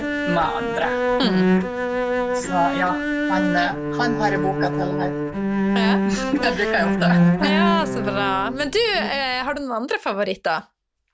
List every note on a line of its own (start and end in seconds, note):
0.00 0.41 D4
0.42 0.82 A#3
0.82 1.23 B3
1.23 1.61 F#3
1.61 2.43 B3
2.46 2.87 C#4
2.87 3.69 D4
3.70 5.33 D3
5.33 6.15 G3
6.16 6.36 C4
6.36 6.57 B3
6.58 6.78 A3
6.78 6.98 G3
6.98 7.39 F3
7.39 7.79 G3
7.79 8.61 C3